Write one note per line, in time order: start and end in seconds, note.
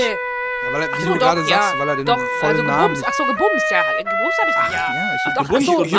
0.00 1.33 B4
1.33 2.01 C#5
2.05 3.02 B4
3.02 3.36 C#5
3.36 4.03 D#5
4.05 4.70 E5
4.70 5.37 F#5